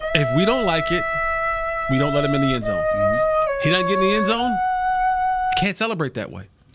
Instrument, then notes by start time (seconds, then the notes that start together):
flute
0.00 E5
2.61 D#5
3.46 C#5
4.36 F#5